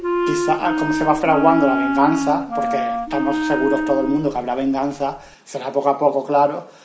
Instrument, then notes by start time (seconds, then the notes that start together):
clarinet
0.00 F4
0.59 D#4
1.24 C#4
2.47 A#3
3.07 D#4